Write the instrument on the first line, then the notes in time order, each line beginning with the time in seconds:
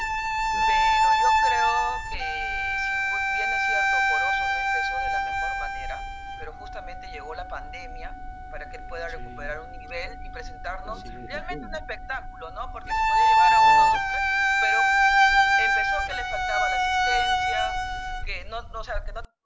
violin
0.00 A5
2.19 G5
6.46 F#5
12.89 A5
13.94 G5
16.09 F#5